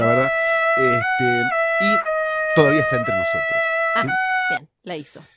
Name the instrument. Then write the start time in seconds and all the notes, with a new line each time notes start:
trumpet
0.00 E5
1.01 F#5
1.51 E5
2.04 D#5
3.03 E5
4.07 F#5